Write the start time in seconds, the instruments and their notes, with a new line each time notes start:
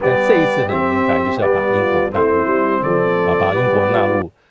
0.00 tuba G3, trombone B3, horn G4, trumpet D5
0.68 trombone C4, tuba C4, trumpet E5
1.40 tuba G3, trombone B3, trumpet D5
1.77 horn F4
2.11 tuba A3, trombone C4, horn E4, trumpet C5
2.45 tuba G3
2.82 tuba F3, horn A4, trumpet D5
3.51 tuba G3, trombone B3, horn G4
3.89 horn F4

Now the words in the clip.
但这一次很明白，就是要把英国纳入，嗯，啊，把英国纳入，